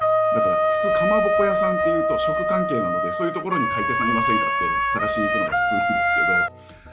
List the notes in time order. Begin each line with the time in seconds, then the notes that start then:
0.00 D#5
3.50 C#5
4.98 D#5
5.50 F5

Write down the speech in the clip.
だから普通かまぼこ屋さんっていうと食関係なのでそういうところに買い手さんいませんかって探しに行くのが普通なんですけど